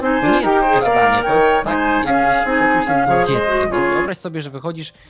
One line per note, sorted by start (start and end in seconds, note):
0.00 0.20 C4
0.00 0.21 D#4
0.00 0.42 C5
0.00 0.43 G#5
0.21 0.41 D4
0.21 0.43 F4
0.41 0.82 D#4
0.41 0.64 G4
0.41 0.61 A#4
0.41 0.80 G5
0.61 0.86 G#4
0.61 0.81 C5
0.80 1.25 A#3
0.80 1.65 A#4
0.80 1.24 D5
0.80 1.21 F5
1.22 1.63 D#3
1.22 1.65 C#5
1.22 1.62 G5
1.63 2.02 G#3
1.63 2.05 D#4
1.63 2.05 C5
1.63 2.05 G#5
2.02 2.43 C#4
2.02 2.45 C#4
2.02 3.07 G#4
2.02 2.46 F5
2.44 2.85 C4
2.44 2.85 D#4
2.44 2.86 G#5
2.86 3.07 C#4
2.86 3.27 F5
3.07 3.28 F3
3.07 3.47 G#4
3.07 3.26 C#5
3.26 3.70 G#3
3.26 3.66 C5
3.26 3.71 D#5
3.47 3.67 F#4
3.68 4.08 C#3
3.68 4.08 F4
3.68 4.08 G#4
3.68 4.08 C#5